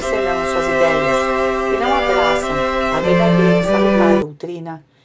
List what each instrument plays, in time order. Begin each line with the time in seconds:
0.00 cello C4, viola G4, violin C5 E5
1.83 cello B3, violin D5 F5
2.41 cello C4, violin C5 E5
3.02 cello F3, viola A4, violin D5
3.64 cello G3, viola G4, violin B4
3.94 viola F4